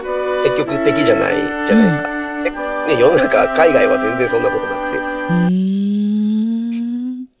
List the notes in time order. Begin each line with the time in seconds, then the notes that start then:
0.00 B3 F#4 B4 D5
0.64 C#4 E4 A4 E5
1.27 D4 F#5
2.52 B3 G4 D5
3.14 C4 E5
4.25 B3 D4 G5